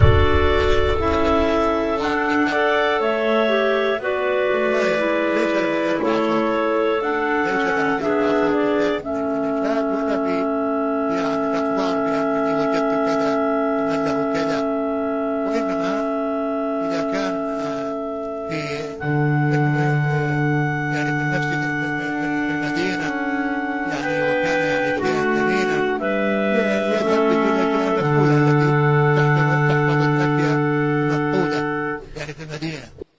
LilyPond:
<<
  \new Staff \with { instrumentName = "clarinet" } { \time 4/4 \tempo 4 = 60 d''4 e''4 fis''4 e''4 | d''2 cis''4 fis''4 | e''8 d''8 e''2.~ | e''1~ |
e''2. fis''4~ | fis''1 | g''4 fis''4 e''2 | fis''1 | }
  \new Staff \with { instrumentName = "clarinet" } { \time 4/4 a'2~ a'8 d''8 cis''4 | b'2 a'2 | gis'4 a'2.~ | a'1~ |
a'1~ | a'1 | b'4 fis'4 b'4 a'4~ | a'1 | }
  \new Staff \with { instrumentName = "clarinet" } { \time 4/4 fis'4 e'4 d'8 a'4 g'8 | fis'4 e'2 d'8 cis'8 | d'4 cis'2.~ | cis'1~ |
cis'2. d'4~ | d'1~ | d'2. cis'4 | d'1 | }
  \new Staff \with { instrumentName = "double bass" } { \time 4/4 d'4 cis'4 d'4 a4 | b8 a8 gis4 a4 d'8 cis'8 | b4 a2.~ | a1~ |
a2. d4~ | d2 d'4 cis'4 | b4 a4 g4 a4 | d1 | }
>>